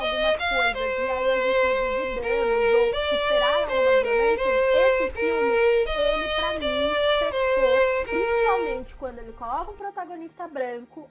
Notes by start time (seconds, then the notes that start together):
0.00 D#5
0.39 F5
0.74 C5
2.23 A#4
2.92 D5
3.69 C5
4.03 A#4
4.36 C5
5.15 A#4
5.86 D#5
6.61 D5
7.31 C5
8.06 A#4